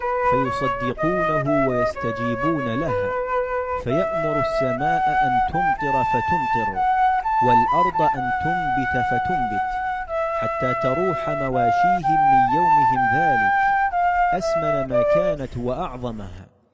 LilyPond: \new Staff \with { instrumentName = "flute" } { \time 4/4 \tempo 4 = 125 b'4 cis''4 dis''4 e''8 dis''8 | cis''2 b'2 | e''2 fis''4. g''8 | a''2 fis''4 a''4 |
b''8 a''8 fis''2.~ | fis''4 e''2. | f''4 g''4 a''4 g''4~ | g''4 f''4 e''4 d''4 | }